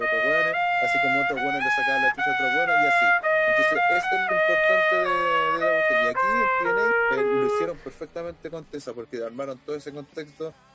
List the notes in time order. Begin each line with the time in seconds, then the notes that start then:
0.00 D#5
0.53 F5
1.36 F#5
1.60 G#5
2.17 F#5
2.67 F5
3.22 D#5
3.75 F5
4.02 F#5
4.28 D#5
5.05 C#5
5.60 D#5
6.15 C5
6.64 A#4
7.16 G#4